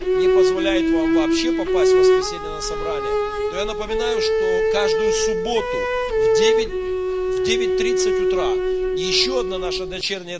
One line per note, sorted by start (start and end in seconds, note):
0.01 0.56 F#4
0.56 1.66 E4
1.66 2.21 F#4
2.21 3.88 G#4
3.89 5.55 A4
5.55 6.10 B4
6.10 6.65 A4
6.68 10.01 F#4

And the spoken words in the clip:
не позволяет вам вообще попасть в воскресенье на собрание, то я напоминаю, что каждую субботу в 9 в 9.30 утра. Еще одна наша дочерняя